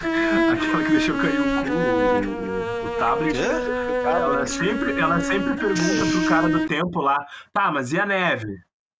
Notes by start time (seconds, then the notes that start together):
0.02 E4
0.56 D#4
1.11 C#4
1.67 B3
2.24 A#3
3.35 B3
4.47 C#4
5.57 D#4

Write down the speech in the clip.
aquela que deixou cair o cu, o, o, o, o tablet. quê? Ela sempre, ela sempre pergunta pro cara do tempo lá, tá, mas e a neve?